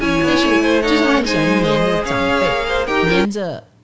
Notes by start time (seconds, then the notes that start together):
0.00 C#4 E4 C#5 G#5
0.21 B3
0.43 A3
0.62 C5
0.82 D#4 C#5 F#5
1.02 C#4
1.22 G#3 D#4 C5 G#5
1.63 G#4 D#5
2.04 C#4 C#5 F5
2.46 A#3
2.68 C5
2.86 D#4 G4 A#4 G5
3.10 C#4 F4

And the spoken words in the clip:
嗯、但是，就是他很喜欢黏着长辈，黏着。